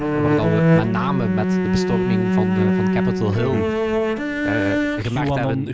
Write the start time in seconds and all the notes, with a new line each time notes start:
0.00 D3
0.42 E3
0.82 F#3
3.34 A3
4.17 D4